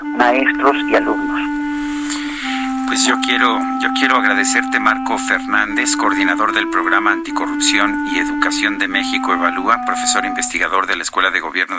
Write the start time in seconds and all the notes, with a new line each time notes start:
0.00 D4
2.40 C4
5.66 D4
6.45 E4
7.25 D4
8.89 C4
9.70 B3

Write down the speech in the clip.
maestros y alumnos. Pues yo quiero, yo quiero agradecerte, Marco Fernández, coordinador del programa Anticorrupción y Educación de México Evalúa, profesor investigador de la Escuela de Gobierno